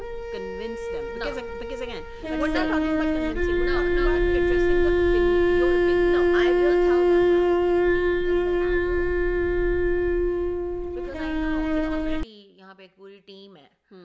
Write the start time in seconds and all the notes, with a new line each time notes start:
0.00 A#4
2.23 D#4
3.34 F4
11.13 D#4